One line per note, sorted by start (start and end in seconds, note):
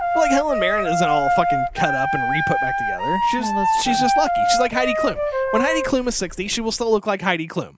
0.00 0.43 F5
0.47 0.84 D#5
0.84 1.69 F5
1.75 2.98 G5
2.98 3.40 A#5
3.41 3.83 A5
3.84 4.25 G5
4.25 4.68 F5
4.71 5.14 D#5
5.15 5.31 D5
5.31 5.95 C5